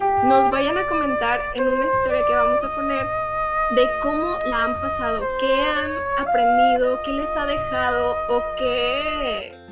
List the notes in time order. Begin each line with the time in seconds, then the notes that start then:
0.00 G4
0.51 D5
1.57 C5
2.08 D5
2.60 D#5
5.20 C5
5.74 C#5
6.26 F5
6.81 D#5